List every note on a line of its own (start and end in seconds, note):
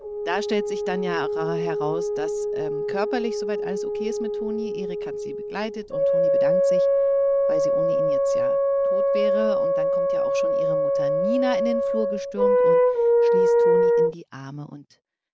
0.00 5.88 G#4
5.90 12.36 C#5
12.36 12.94 B4
12.94 14.12 A#4